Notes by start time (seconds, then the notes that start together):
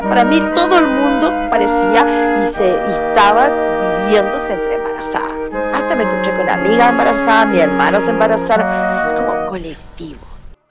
0.00 G3 D#4 A#4 D#5
0.49 G#3 B4
1.02 F5
1.51 A#3 D4 A#4
2.00 G#4
2.52 D#3 A#3 G4 D#5
4.49 D#4 A#4
5.50 G#3 G#4 C5
6.00 F#3
6.50 F3 C#4 C#5
7.00 C#3
7.48 F#3 A#4
8.03 F3
8.52 F#3 A#3 F#4 D#5
9.01 D#3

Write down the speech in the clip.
Para mí todo el mundo parecía y, se, estaba viviéndose entre embarazadas. Hasta me encontré con amigas embarazadas, mis hermanos se embarazaron. Es como colectivo.